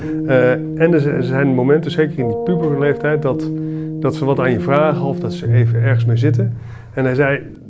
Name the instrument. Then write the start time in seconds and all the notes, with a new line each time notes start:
tuba
0.00 D#3
1.09 F3
2.18 A#3
3.26 D#3
4.34 F3
5.43 A#2